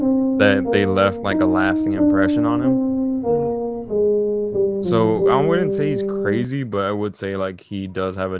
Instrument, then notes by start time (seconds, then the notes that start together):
tuba
0.00 C4
0.65 A#3
1.30 D#4
1.97 D4
2.62 C4
3.23 A#3
3.88 G#3
4.53 G3
4.84 F3
5.18 G3